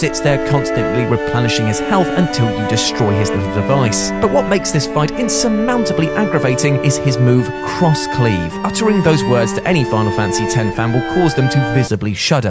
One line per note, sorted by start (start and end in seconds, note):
0.00 1.13 C#4
0.00 1.12 E4
0.00 2.28 A4
0.00 1.13 E5
1.12 4.52 D4
1.12 1.72 D4
1.12 3.40 F#5
1.73 2.27 C#4
2.27 2.83 B3
2.27 4.54 B4
2.86 3.40 A3
3.40 4.53 G3
3.40 5.12 E5
4.54 5.66 A3
4.54 5.67 C#4
4.54 7.38 A4
5.12 7.37 D5
5.66 7.36 D3
5.66 8.49 F#4
7.36 8.49 D4
7.36 11.88 D5
7.36 8.50 A5
8.49 9.59 G3
8.49 9.62 G4
8.49 9.63 A#5
9.59 10.72 A3
9.59 10.75 F4
9.59 10.75 A5
10.75 11.88 A#3
10.75 11.32 E4
10.75 11.88 G5
11.35 11.88 D4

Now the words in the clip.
sits there constantly replenishing his health until you destroy his little device. But what makes this fight insurmountably aggravating is his move Cross Cleave. Uttering those words to any Final Fantasy X fan will cause them to visibly shudder